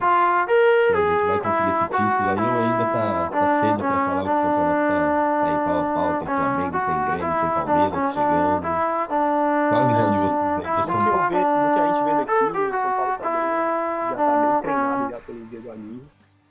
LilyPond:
\new Staff \with { instrumentName = "trombone" } { \time 4/4 \tempo 4 = 127 f'4 ais'4 gis'4 e'4 | fis'4 e'2 d'4 | cis'4 d'2.~ | d'4~ d'16 cis'4 fis'4 e'8.~ |
e'16 d'8 cis'8 d'4 e'4 d'8.~ | d'2~ d'8 e'8 f'4 | d'2 a'8 g'8 fis'4 | e'2 d'4 cis'4 | }